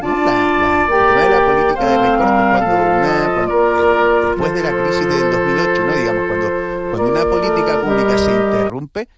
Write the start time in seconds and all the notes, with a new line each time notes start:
0.00 D4 F4 D5 A5
0.87 A#3 G4 G5
1.74 A3 C4 C5 F5
2.19 G3 A#4
2.59 F3 F4 A4
3.05 D#5
3.46 A#3 A#4 D5
4.36 F3 A4 C5
6.96 A#3 A#4 D5
7.40 A3
7.83 G3 G4 D#5